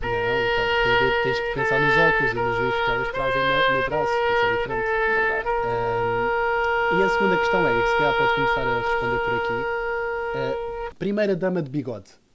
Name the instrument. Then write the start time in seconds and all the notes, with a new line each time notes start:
oboe
0.02 A#4
1.56 A4
2.36 A#4
3.13 C5
3.90 A#4
4.68 A4
5.44 A#4